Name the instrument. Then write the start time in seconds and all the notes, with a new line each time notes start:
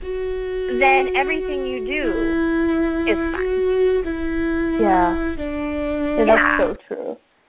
viola
0.02 F#4
2.01 E4
3.35 F#4
4.04 E4
5.37 D4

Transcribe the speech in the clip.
then everything you do is fun. Yeah. Yeah, that's yeah. so true.